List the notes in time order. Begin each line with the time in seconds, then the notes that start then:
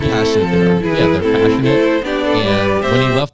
0.00 A3 C4 E4 A4
0.41 F3 A4
0.80 E3 E4 G#4 B4
1.20 A2 C4 E4 A4
1.61 A3 E4 A4 C5
2.02 B3 D4 G4 D5
2.25 A4
2.41 G3 G4 B4
2.82 C4 C5 E5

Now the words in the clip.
ga- passionate they are. yeah, they're passionate. And when he left